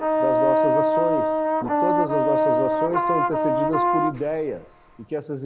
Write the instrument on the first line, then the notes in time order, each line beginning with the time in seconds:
trombone
0.00 D#4
1.68 D4
2.08 D#4
2.93 F4
3.31 D#4
3.72 F4